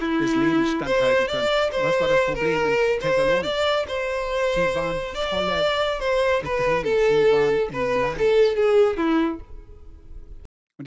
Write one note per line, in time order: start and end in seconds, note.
0.00 0.85 E4
0.85 1.27 C5
1.27 1.70 D5
1.71 2.34 C5
2.34 2.98 A#4
3.01 3.42 C5
3.42 3.85 D5
3.87 5.14 C5
5.14 5.99 D5
5.99 6.42 C5
6.45 6.83 B4
6.83 7.69 A4
7.73 8.15 B4
8.18 8.55 A4
8.55 8.97 G#4
8.97 9.40 E4